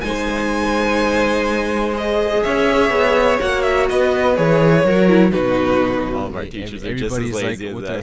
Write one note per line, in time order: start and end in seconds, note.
0.00 2.45 G#3
0.00 1.93 D#4
0.00 2.43 C5
0.00 1.94 G#5
1.93 3.38 G#4
1.93 2.42 D#5
2.42 2.90 C#4
2.42 3.88 C#5
2.42 3.39 E5
2.90 3.38 B3
3.38 3.90 A#3
3.38 4.35 F#4
3.38 3.62 F#5
3.62 3.86 E5
3.89 4.38 B3
3.89 4.85 B4
3.89 4.36 D#5
4.35 4.84 E3
4.35 4.84 G#4
4.35 5.32 C#5
4.84 5.32 F#3
4.84 5.08 F#4
4.84 5.32 A#4
5.08 5.31 E4
5.31 6.31 B2
5.31 6.28 D#4
5.31 6.28 F#4
5.31 6.29 B4